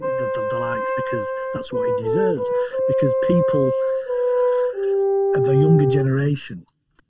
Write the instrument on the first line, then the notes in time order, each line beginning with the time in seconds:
horn
0.00 C5
1.70 B4
2.02 A4
2.36 B4
2.71 C5
4.06 B4
4.73 G4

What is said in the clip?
the, the, the likes because that's what he deserves. Because people of a younger generation